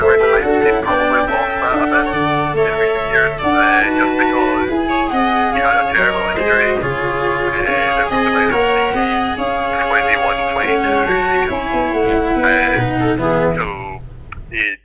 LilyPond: <<
  \new Staff \with { instrumentName = "flute" } { \time 4/4 \tempo 4 = 141 e''4 fis''4 g''2 | fis''2 e''2 | fis''4 a''2 gis''4 | fis''4 f''4 dis''2 |
cis''2 f''4 gis''4 | fis''2 f''2~ | f''4 fis''4 a''4 gis''4 | fis''2. e''4 | }
  \new Staff \with { instrumentName = "viola" } { \time 4/4 c''8 b'8 a'4 d''4 e''4~ | e''8 d''16 cis''16 d''4 cis''2 | d''4 b'2~ b'8 cis''8 | dis''4 cis''2 c''4 |
gis'2 cis''4 dis''4 | cis''4 dis''4 cis''2~ | cis''1~ | cis''4 b'4. a'8 gis'4 | }
  \new Staff \with { instrumentName = "cello" } { \time 4/4 a'8 g'8 fis'8 e'8 d'4 a'4~ | a'1~ | a'4 fis'2 gis'4~ | gis'2 ais'4 gis'8 fis'8 |
f'2 gis'2 | ais'4 gis'2.~ | gis'4 cis'4 fis'4 e'4~ | e'2 dis'4 b4 | }
  \new Staff \with { instrumentName = "tuba" } { \time 4/4 a4 d'8 cis'8 b4 cis'4 | d'4 d4 a2 | d'4 dis'2 e'4 | c'4 cis'4 fis4 gis4 |
cis2 cis'4 c'4 | ais4 c'4 cis'2~ | cis'4 a8 gis8 fis4 cis'8 b8 | a4 b4 b,4 e4 | }
>>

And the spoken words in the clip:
around him, but he's, he's probably lost that a bit in recent years, uh, just because he had a terrible injury uh, that ruled him out of the 21-22 season. Yeah. Um, so it,